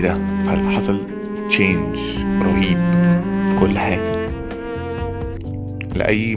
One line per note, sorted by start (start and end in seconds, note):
0.00 1.08 G3
1.10 2.14 G#3
2.14 2.68 G3
2.69 3.21 F3
3.21 3.75 G3
3.78 4.29 A3
4.29 5.36 A#3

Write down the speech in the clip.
ده؟ فحصل change رهيب في كل حاجة. لأي